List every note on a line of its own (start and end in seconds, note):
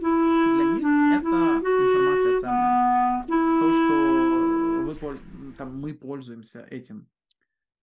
0.00 0.80 E4
0.80 1.21 D4
1.21 1.61 E4
1.61 2.41 F#4
2.41 3.22 B3
3.28 4.90 E4